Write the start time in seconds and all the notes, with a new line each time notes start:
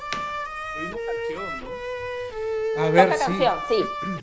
0.00 D5
0.45 D#5
0.92 A#4
1.37 E5
1.65 B4
2.30 A4
3.24 D5